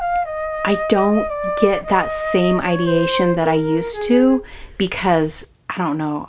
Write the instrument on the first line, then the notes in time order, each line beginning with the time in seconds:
flute
0.00 F5
0.24 D#5
1.29 D5
1.83 D#5
2.62 C#5
2.86 C5
3.41 A#4
3.92 G#4